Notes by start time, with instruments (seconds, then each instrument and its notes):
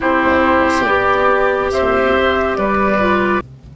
0.00 bassoon C4, clarinet E4, oboe G4, flute C5
0.84 bassoon B3, clarinet G4, flute D5
1.71 bassoon C4, oboe C5, flute E5
2.56 bassoon G3, oboe B4, flute D5
2.99 clarinet F4